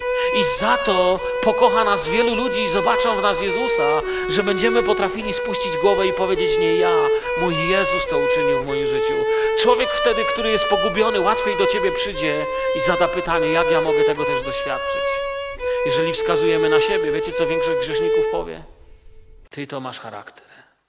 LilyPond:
\new Staff \with { instrumentName = "violin" } { \time 4/4 \tempo 4 = 104 b'4 cis''4 b'4. ais'8 | b'2 ais'4 fis'4~ | fis'4 b'2 a'4~ | a'8 b'8 cis''4 b'4 a'4~ |
a'4 d''8 cis''8 d''4 b'4~ | b'4 c''2 b'4 | a'8 b'8 cis''2 b'4 | a'2 b'4 a'4 | }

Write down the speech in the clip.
I za to pokocha nas wielu ludzi i zobaczą w nas Jezusa, że będziemy potrafili spuścić głowę i powiedzieć: Nie ja, mój Jezus to uczynił w moim życiu. Człowiek wtedy, który jest pogubiony, łatwiej do ciebie przyjdzie i zada pytanie: Jak ja mogę tego też doświadczyć? Jeżeli wskazujemy na siebie, wiecie co większość grzeszników powie? Ty to masz charakter.